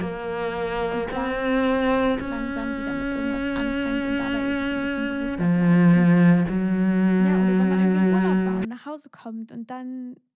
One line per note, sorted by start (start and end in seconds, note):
0.00 1.07 A#3
1.11 2.18 C4
2.19 5.38 C#4
5.38 6.45 F3
6.48 8.62 F#3